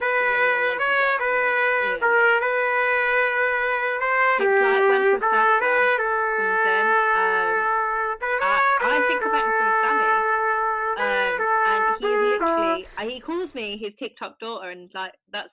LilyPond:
\new Staff \with { instrumentName = "trumpet" } { \time 4/4 \tempo 4 = 150 b'2 cis''4 b'4~ | b'4 ais'4 b'2~ | b'2 c''4 g'4~ | g'4 a'4 b'4 a'4~ |
a'1~ | a'8 b'8 cis''4 b'4 a'4~ | a'2.~ a'8 b'8~ | b'8 a'4. gis'4 e'4 | }